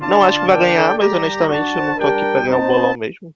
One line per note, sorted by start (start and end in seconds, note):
0.00 0.50 D4
0.00 0.49 F4
0.00 1.72 D5
0.00 0.49 A5
0.49 0.74 A#3
0.49 0.99 D4
0.49 0.98 G5
0.74 0.98 A3
0.98 1.47 G3
0.98 1.48 G4
0.98 1.49 A#5
1.48 1.98 D4
1.48 1.97 F#4
1.48 1.99 A5
1.76 1.96 C5
1.96 2.47 G3
1.96 2.46 D4
1.96 2.45 A#4
1.96 2.49 G5
2.46 2.95 C4
2.46 2.95 D#4
2.46 2.95 C5
2.46 2.95 A5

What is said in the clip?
Não acho que vai ganhar, mas honestamente eu não tô aqui pra ganhar o bolão mesmo.